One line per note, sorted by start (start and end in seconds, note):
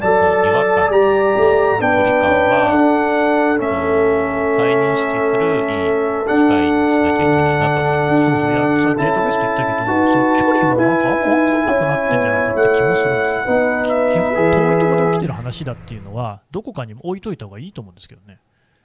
0.00 0.89 F#3
0.00 0.92 A4
0.00 1.79 D5
0.00 0.90 A5
0.89 1.34 G3
0.89 1.78 G4
0.89 1.81 A#5
1.36 1.80 A3
1.78 2.25 B3
1.78 3.56 D4
1.78 2.69 B4
1.78 2.68 G5
2.27 2.70 C#4
2.68 3.59 D4
2.68 9.87 A4
2.68 3.58 F#5
3.56 6.28 A3
3.56 6.25 C#4
3.56 6.27 E5
6.27 8.95 D4
6.27 7.19 D4
6.27 8.96 F#5
7.19 8.08 D3
8.08 8.97 D4
8.97 9.86 C#4
8.97 9.87 E4
8.97 10.76 A5
9.86 10.75 D#4
9.86 10.76 F#4
9.86 11.66 B4
10.76 11.19 E4
10.76 13.46 E4
10.76 12.56 G#5
11.19 11.64 D#4
11.66 12.08 C#4
11.66 13.44 C#5
12.08 12.53 B3
12.54 13.44 A3
12.54 13.88 F#5
13.44 14.36 B3
13.44 14.34 D#4
13.44 15.23 B4
13.88 15.23 E5
14.34 15.25 E3
14.34 15.24 G#4